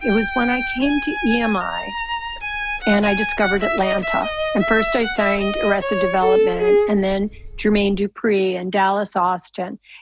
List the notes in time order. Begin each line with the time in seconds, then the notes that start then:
0.00 G5
0.81 G#5
1.60 A#5
2.40 G#5
2.81 F#5
3.02 G#5
3.39 F#5
3.60 E5
3.81 D#5
4.02 E5
4.22 D#5
4.59 E5
5.02 F#5
5.17 E5
5.39 D#5
5.80 C#5
6.21 A4
6.58 G#4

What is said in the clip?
It was when I came to EMI and I discovered Atlanta. And first I signed Arrested Development and then Jermaine Dupri and Dallas Austin.